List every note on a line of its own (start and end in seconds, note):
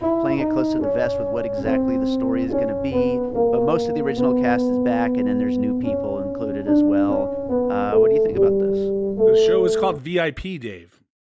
0.01 0.39 E4
0.39 0.81 D#4
0.81 1.64 C#4
1.65 2.48 C4
2.51 2.92 C#4
2.92 3.33 B3
3.34 4.16 A#3
4.16 5.83 B3
5.83 6.66 C#4
6.66 7.08 D4
7.09 7.48 C#4
7.48 7.90 B3
7.91 8.32 A3
8.36 9.17 G3
9.17 9.98 A3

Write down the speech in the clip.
playing it close to the vest with what exactly the story is going to be. But most of the original cast is back, and then there's new people included as well. Uh, what do you think about this? The show is called VIP, Dave,